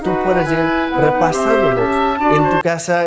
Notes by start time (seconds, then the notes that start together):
0.00 D#4 F#4 B4 F#5
0.44 E4 G#5
0.89 B3 F#5
1.10 D#4
1.29 C4 G4 C5 E5
1.75 C#4 E5 A5
2.18 D4 F#4 D5
2.43 C5